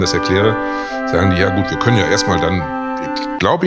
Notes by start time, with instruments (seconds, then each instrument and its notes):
0.00 bassoon B3, clarinet D4, oboe G4, flute D5
0.88 clarinet C4, bassoon C4, flute E5
1.69 bassoon B3, clarinet D4, flute G5
2.54 clarinet C4, bassoon C4, flute A5
3.01 clarinet D4